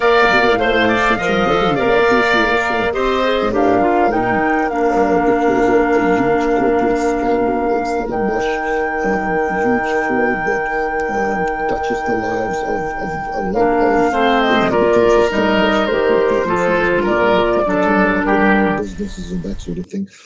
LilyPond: <<
  \new Staff \with { instrumentName = "flute" } { \time 4/4 \tempo 4 = 102 f''1~ | f''4 dis''4 f''4 g''4 | f''1~ | f''4.~ f''16 g''2~ g''16~ |
g''1~ | g''2. f''4~ | f''8 dis''8 d''4 dis''4 c''4~ | c''4 d''2 ais'4 | }
  \new Staff \with { instrumentName = "oboe" } { \time 4/4 d''4 c''8 d''8 dis''4 d''4~ | d''4 c''4 ais'2~ | ais'1~ | ais'1~ |
ais'1~ | ais'1 | c''4 ais'2. | a'4 ais'4 a'4 g'4 | }
  \new Staff \with { instrumentName = "clarinet" } { \time 4/4 ais'4 c''4 ais'8 a'8 ais'4~ | ais'4 g'8 gis'8 g'8 f'8 dis'4 | d'1~ | d'4.~ d'16 dis'2~ dis'16~ |
dis'1~ | dis'2. d'4 | c'4 f'4 dis'4 g'4 | f'2 d'2 | }
  \new Staff \with { instrumentName = "bassoon" } { \time 4/4 ais4 a4 f4 ais4~ | ais4 c'4 d'4 dis'4 | ais1~ | ais4.~ ais16 dis2~ dis16~ |
dis1~ | dis2. ais4 | a4 ais4 g4 dis4 | f4 ais,4 fis4 g4 | }
>>